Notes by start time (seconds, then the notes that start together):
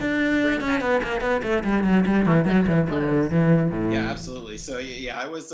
0.00 D4
0.60 C#4
0.80 B3
1.03 A#3
1.20 B3
1.43 A3
1.64 G3
1.84 F#3
2.06 G3
2.26 E3
2.45 F#3
2.67 E3
2.89 D3
3.30 E3
3.70 A2